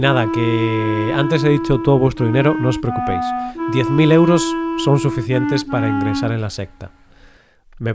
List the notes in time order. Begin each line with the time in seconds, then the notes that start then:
0.00 E4
2.13 D#4
2.82 B3
3.55 E4
5.27 D4
5.64 C#4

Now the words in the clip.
nada, que antes he dicho todo vuestro dinero, no os preocupéis. 10.000 euros son suficientes para ingresar en la secta. Me